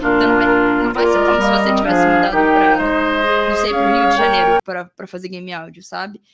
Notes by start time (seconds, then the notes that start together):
0.00 A#2 D4 F4 A#4
0.94 A#3 F4 A#4 D5
1.14 G#3
1.37 G3 A#3 D#5
1.64 C4
1.82 F3 D4 G#4 F5
2.31 D#3 D#4 G4 G5
2.77 G#3 C5 D#5
3.23 G#4
3.67 C#4 C#5 F5
4.16 A#3 A#4 G5